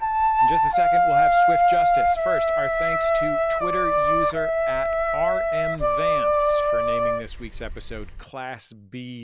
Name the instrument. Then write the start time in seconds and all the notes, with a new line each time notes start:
flute
0.00 A5
0.72 F5
2.15 E5
3.59 D5
4.33 E5
5.79 D5